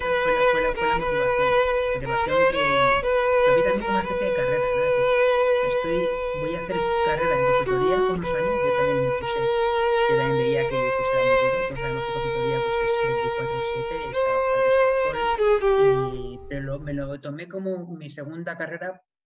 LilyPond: \new Staff \with { instrumentName = "violin" } { \time 4/4 \tempo 4 = 119 b'4. ais'8 b'2 | ais'8 c''8 cis''4 b'4. ais'8 | b'1~ | b'4~ b'16 ais'4 b'4 fis'8.~ |
fis'16 b'2 ais'4.~ ais'16~ | ais'4~ ais'16 c''2 ais'8.~ | ais'1 | c''2 ais'8 gis'8 g'4 | }